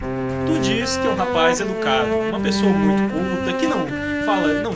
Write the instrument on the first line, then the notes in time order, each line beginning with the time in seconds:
cello
0.01 C3
0.80 C4
1.18 B3
1.57 A3
2.33 G3
3.09 C4
3.89 D4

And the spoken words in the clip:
Tu diz que é um rapaz educado, uma pessoa muito culta, que não fala, não